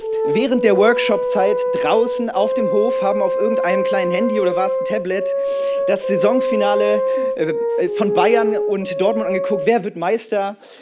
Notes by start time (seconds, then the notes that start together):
0.00 A4
0.49 B4
2.31 C5
5.09 C#5
6.00 C5
7.38 A#4
7.83 G#4
8.79 C#5